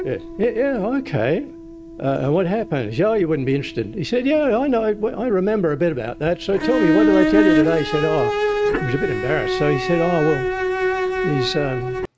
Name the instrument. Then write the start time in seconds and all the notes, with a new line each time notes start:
cello
0.00 E4
6.60 D#4
7.64 G#4
8.76 F#4